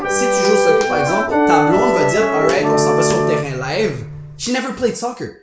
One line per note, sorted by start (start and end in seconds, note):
0.00 0.67 G3
0.00 0.86 G4
0.00 0.89 B4
0.00 1.31 G5
0.67 0.87 A3
0.87 1.08 B3
0.87 1.07 F#4
0.87 1.11 D5
1.07 1.30 C#4
1.07 1.28 E4
1.07 1.31 E5
1.30 2.15 D4
1.30 1.75 D4
1.30 1.73 A4
1.30 1.71 F#5
1.71 2.17 G3
1.71 2.14 B4
1.71 2.57 E5
2.14 2.57 A3
2.14 2.59 C#4
2.14 2.36 A4
2.39 2.60 G4
2.57 3.42 D3
2.57 3.45 A3
2.57 3.46 F#4
2.63 3.49 D5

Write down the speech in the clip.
Si tu joues au soccer, par exemple, ta blonde va dire, alright, on s'en va sur le terrain live. She never played soccer.